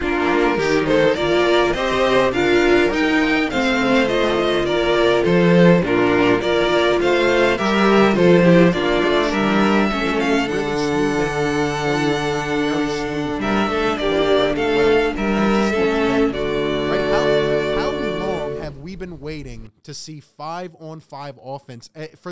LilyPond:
<<
  \new Staff \with { instrumentName = "violin" } { \time 4/4 \tempo 4 = 103 ais'4. c''8 d''4 dis''4 | f''4 g''4 f''4 dis''4 | d''4 c''4 ais'4 d''4 | f''4 e''4 c''4 d''4 |
e''4. f''8 fis''2~ | fis''2. e''4 | d''4 f''4 e''2 | d''1 | }
  \new Staff \with { instrumentName = "violin" } { \time 4/4 f'4 g'8 a'8 ais'4 c''4 | ais'2 c''2 | ais'4 a'4 f'4 ais'4 | c''4 ais'4 a'8 g'8 f'4 |
ais'4 a'2.~ | a'2. ais'8 a'8 | g'4 a'4 ais'4 a'4 | fis'1 | }
  \new Staff \with { instrumentName = "viola" } { \time 4/4 d'4 dis'4 f'4 g'4 | f'4 dis'4 c'4 f'4~ | f'2 d'4 f'4~ | f'4 g'4 f'8 e'8 d'4~ |
d'4 cis'4 d'2~ | d'1~ | d'2. cis'4 | a1 | }
  \new Staff \with { instrumentName = "cello" } { \time 4/4 ais4 dis4 ais4 c'4 | d'4 dis'4 a2 | ais4 f4 ais,4 ais4 | a4 g4 f4 ais8 a8 |
g4 a4 d2~ | d2. g8 a8 | ais4 a4 g4 a4 | d1 | }
>>